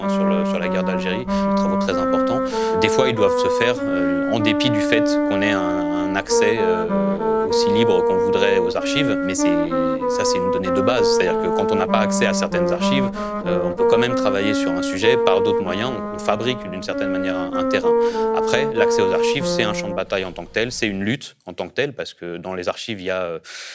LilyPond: \new Staff \with { instrumentName = "bassoon" } { \time 4/4 \tempo 4 = 96 g4 fis4 g4 c'4 | a4 b4 cis'4 d'4~ | d'2 ais8 a8 g8 a8 | ais2 cis'4 d'8 c'8 |
b4 c'8 ais8 a4 g4 | f8 g8 gis8 f8 ais8 c'8 cis'4 | ais4 gis2 cis'4 | c'8 ais8 a4 ais4 f4 | }